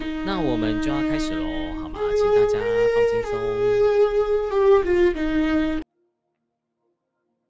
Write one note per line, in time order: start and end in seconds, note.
0.00 1.92 D#4
1.95 2.60 G#4
2.60 3.23 A#4
3.23 4.50 G#4
4.50 4.83 G4
4.83 5.14 F4
5.14 5.79 D#4